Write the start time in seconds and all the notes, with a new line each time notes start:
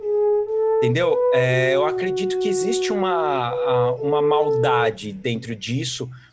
0.00 G#4
0.45 A4
0.99 B4
1.47 F#4
3.47 B4
3.97 A4